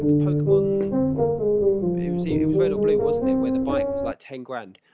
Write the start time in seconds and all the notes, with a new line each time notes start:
0.00 D3
0.46 G3
0.91 C4
1.17 A#3
1.38 G#3
1.60 G3
1.81 F3
2.31 D#3
2.53 G3
2.75 G#3
2.99 A#3
3.21 C4
3.68 C#4